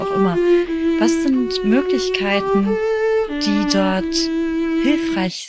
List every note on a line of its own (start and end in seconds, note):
0.00 0.32 G4
0.32 0.65 F4
0.67 1.32 E4
1.33 2.31 F#4
2.31 2.64 G4
2.65 3.28 A4
3.28 3.94 D4
3.98 5.28 E4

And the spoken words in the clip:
auch immer. Was sind Möglichkeiten, die dort hilfreich